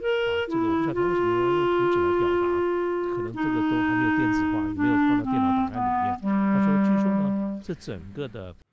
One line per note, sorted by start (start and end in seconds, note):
0.00 0.47 A#4
0.47 0.92 E4
0.92 3.30 F4
3.33 4.75 D#4
4.75 5.21 D4
5.21 5.69 C4
5.71 6.18 B3
6.19 7.62 G3